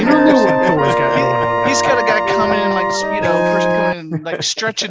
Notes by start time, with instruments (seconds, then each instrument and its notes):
0.00 tuba C4, trombone D#4, horn C5, trumpet A5
0.75 tuba A#3, trombone F4, horn D5, trumpet A#5
2.24 tuba G3
3.02 trombone D#4
3.21 tuba F3, horn C5, trumpet G#5